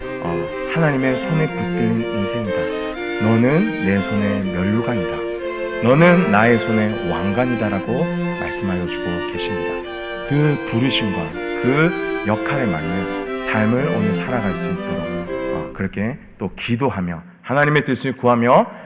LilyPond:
<<
  \new Staff \with { instrumentName = "violin" } { \time 4/4 \tempo 4 = 122 c''2 f''2 | d''4 c''8 dis''8 f''4 g''4 | f''8 dis''8 d''2 c''4 | e''4 f''4 g''2 |
a''2 ais''4 a''4 | g''2 a''4 f''4 | g''4 f''2 e''4 | d''8 e''16 f''16 e''4 d''4 c''4 | }
  \new Staff \with { instrumentName = "violin" } { \time 4/4 g'8 gis'8 g'4 c''4 ais'8 a'8 | ais'4 a'4 ais'2 | c''4 ais'2 c''4 | ais'4 c''4 d''4 c''4~ |
c''2 d''4 a'4 | d''4 c''2 ais'4 | g'4 c''4 g'2 | a'4 g'4. f'8 e'4 | }
  \new Staff \with { instrumentName = "viola" } { \time 4/4 dis'8 f'8 dis'8 d'8 c'4 f'4~ | f'4 dis'4 f'4 dis'4 | c'4 f'2. | g'4 f'2 e'4 |
f'1~ | f'4 e'2 f'4 | e'2 d'4 c'4~ | c'2 b4 g4 | }
  \new Staff \with { instrumentName = "cello" } { \time 4/4 c4 c'8 ais8 a8 g8 f4 | ais4 c'4 d'4 dis'4 | a4 ais2 a4 | g4 a4 ais4 c'4 |
f4 f'8 e'8 d'4 c'4 | ais2 a4 d'4 | e'4 a4 b4 c'4 | f4 g8 f8 g8 f,8 c4 | }
>>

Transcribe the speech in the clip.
어, 하나님의 손에 붙들린 인생이다. 너는 내 손의 멸류관이다. 너는 나의 손의 왕관이다라고 말씀하여 주고 계십니다. 그 부르심과 그 역할에 맞는 삶을 오늘 살아갈 수 있도록 어, 그렇게 또 기도하며 하나님의 뜻을 구하며